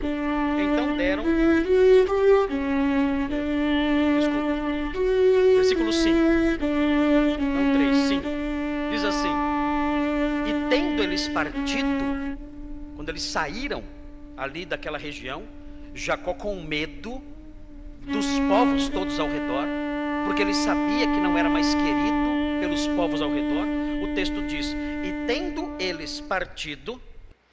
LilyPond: \new Staff \with { instrumentName = "viola" } { \time 4/4 \tempo 4 = 73 d'4. e'8 fis'8 g'8 cis'4 | d'2 fis'4 e'4 | d'4 cis'4 d'2~ | d'2 cis'4 d'4~ |
d'1~ | d'2 cis'4 d'4~ | d'1~ | d'1 | }